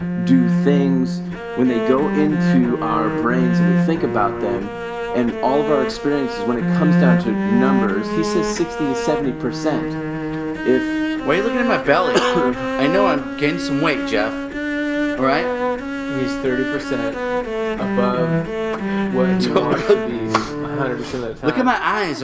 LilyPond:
\new Staff \with { instrumentName = "cello" } { \time 4/4 \tempo 4 = 91 f2 ais8 a8 g8 f8 | dis4 f4 ais,4 ais4 | a4 ais4 f4 g4 | gis4 ais4 dis2 |
dis'4 c'4 b4 c'4 | cis'2 d'4 b4 | cis'4 d'8 cis'8 b8 a8 g8 e8 | a8 g8 fis8 d8 a8 a,8 d4 | }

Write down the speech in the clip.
do things when they go into our brains and we think about them, and all of our experiences. When it comes down to numbers, he says sixty to seventy percent. If Why are you looking at my belly? I know I'm gaining some weight, Jeff. All right. He's thirty percent above what he wants to be hundred percent of the time. Look at my eyes.